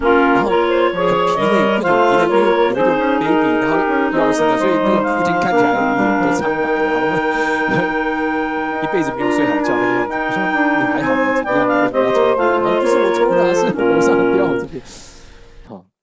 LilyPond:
<<
  \new Staff \with { instrumentName = "clarinet" } { \time 4/4 \tempo 4 = 131 ais'4 cis''2 dis''4 | f''4 cis''4 c''4 ais'4~ | ais'4 dis''2 f''4~ | f''2 g''2~ |
g''1 | ais''4 gis''4 g''2 | gis''4 g''8 f''8 dis''4 f''8 dis''8 | cis''4 c''4 ais'2 | }
  \new Staff \with { instrumentName = "saxophone" } { \time 4/4 f'4 ais'8 c''8 cis''2 | c''4 ais'4 gis'2 | g'4 gis'8 ais'8 c''2 | ais'1~ |
ais'1~ | ais'1 | c''4 d''4 c''2~ | c''8 ais'4 a'8 f'2 | }
  \new Staff \with { instrumentName = "clarinet" } { \time 4/4 cis'4 f'4 gis'4 ais'4 | f'2 dis'2~ | dis'1 | d'8 c'8 d'4 dis'2~ |
dis'1 | f'8 dis'8 f'4 dis'2~ | dis'4 d'4 g'4 f'4~ | f'4.~ f'16 dis'16 cis'2 | }
  \new Staff \with { instrumentName = "bassoon" } { \time 4/4 ais2 f4 g4 | a4 ais4 c'8 cis'8 dis'4~ | dis'8 cis'8 c'8 ais8 gis8 g8 gis8 f8 | ais8 gis8 g8 f8 dis2~ |
dis2. dis'4 | d'2 dis'4 d'4 | c'4 b4 c'8 ais8 a4 | ais4 f4 ais,2 | }
>>